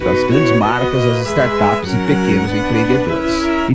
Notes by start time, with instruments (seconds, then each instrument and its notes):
0.00 cello B2, viola D#4, violin F#4 B4
0.29 viola E4, violin C#5
0.60 cello B3, viola F#4, violin B4 D#5
0.94 cello A#3
1.24 cello G#3, viola G#4, violin E5
1.82 cello F#3, viola C#4, violin A#4 F#5
2.45 cello B3, viola D4, violin B4
3.08 cello C#4, viola E4, violin E5
3.40 violin A#4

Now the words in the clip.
das grandes marcas às startups e pequenos empreendedores. E